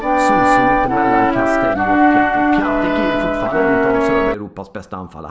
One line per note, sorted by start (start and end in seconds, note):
0.00 0.88 B3
0.00 0.86 D4
0.00 0.87 D5
0.00 0.87 G5
0.86 1.75 C#4
0.86 1.73 E4
0.86 1.33 A4
0.86 1.31 F#5
1.33 1.76 G4
1.33 1.74 E5
1.74 3.48 D4
1.74 2.62 D4
1.74 2.62 F#4
1.74 2.61 F#5
2.62 3.49 G#3
2.62 3.49 B4
2.62 4.34 E5
3.49 4.34 A#3
3.49 4.34 C#4
3.49 3.93 F#4
3.93 4.34 C#5